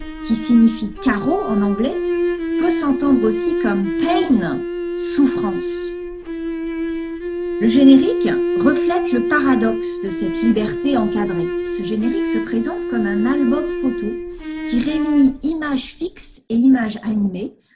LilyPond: \new Staff \with { instrumentName = "viola" } { \time 4/4 \tempo 4 = 125 dis'2 g'2 | f'4 e'4 f'2 | e'4 f'2.~ | f'4 e'2 f'4~ |
f'1~ | f'4 e'4 f'2~ | f'4 e'4 f'2~ | f'2 dis'4 d'4 | }